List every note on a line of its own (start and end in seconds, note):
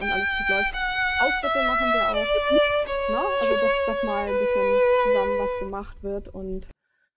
0.00 0.71 G5
0.73 1.42 F#5
1.42 2.13 E5
2.13 2.85 D5
2.86 4.26 C#5
4.26 5.69 B4